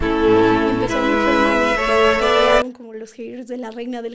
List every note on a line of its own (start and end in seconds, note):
0.00 0.86 A3
0.00 0.87 C#4
0.00 0.89 E4
0.00 0.89 A4
0.86 1.74 G#3
0.86 1.75 E4
0.86 1.76 B4
0.86 2.62 E5
1.76 2.19 A3
1.76 2.62 A4
1.76 2.21 C#5
2.19 2.62 B3
2.19 2.62 D5